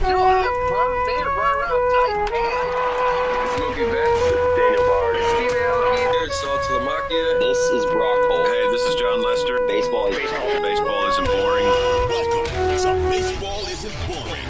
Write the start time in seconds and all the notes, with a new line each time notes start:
0.01 F#4
0.42 B4
1.24 C#5
1.69 B4
2.07 G#4
2.29 A#4
2.50 B4
3.77 A#4
4.18 B4
5.00 A#4
5.41 B4
6.28 C#5
7.09 B4
10.20 A4
10.43 G#4
10.84 C#5
11.25 B4
12.08 A#4
12.52 F#4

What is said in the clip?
Still have uh, grown men run around tight pants. It's Mookie Betts. It's Daniel Bard. Steve Aoki. There's Saltalamacchia. This is Brock Holt. Hey, this is Jon Lester. Baseball is baseball. Baseball isn't boring. Welcome to Baseball Isn't Boring.